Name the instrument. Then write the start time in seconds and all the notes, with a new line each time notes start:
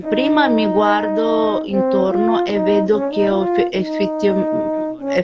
horn
0.02 D#4
1.69 C4
2.08 F4
2.48 D#4
2.91 C#4
3.10 D#4
3.31 F4
3.74 D#4
4.98 C#4